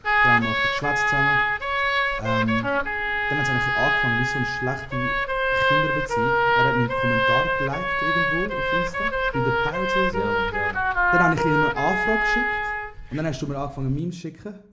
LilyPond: \new Staff \with { instrumentName = "oboe" } { \time 4/4 \tempo 4 = 148 gis'4 cis''4 gis'2 | cis''4. c''8 cis''8 cis'8 gis'4~ | gis'1 | cis''4 c''2 ais'4~ |
ais'4 c''2 cis''4~ | cis''4 c''4 cis''8 c''8 ais'4 | c''4 ais'4 gis'8 fis'8 f'4 | ais'4 gis'2. | }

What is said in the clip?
dann haben wir mal ein geschwätzt zusammen. Ähm, dann hat es eigentlich angefangen wie so eine schlechte Kinderbeziehung. Er hat meinen Kommentar geliked irgendwo auf Insta, bei den Pirates oder so. Ja, ja. Dann habe ich ihm eine Anfrage geschickt. Und dann hast du mir angefangen, Memes zu schicken.